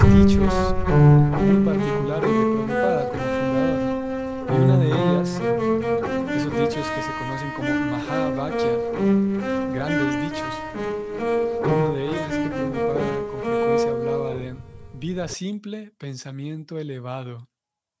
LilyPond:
\new Staff \with { instrumentName = "double bass" } { \time 4/4 \tempo 4 = 134 g4 fis4 d4 g4 | gis4 a4 b4 c'4~ | c'2 c4 f4 | ais8 a8 ais8 c'8 d'8 ais8 dis'4~ |
dis'4 d'4 c'4 ais4 | g4 c'4 d'4 dis'4 | gis4 ais4 dis4 dis'8 d'8 | c'8 ais8 gis4 ais2 | }